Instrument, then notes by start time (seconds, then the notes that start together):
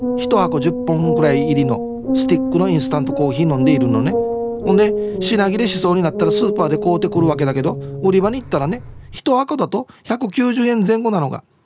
tuba
0.00 B3
1.01 A#3
2.06 C4
3.08 C#4
3.58 C4
4.10 A#3
4.61 G#3
5.13 F#3
6.12 G#3
7.15 C#3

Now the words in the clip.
1箱10本くらい入りのスティックのインスタントコーヒー飲んでいるのね。ほんで品切れしそうになったらスーパーで買うてくるわけだけど売り場に行ったらね1箱だと190円前後なのが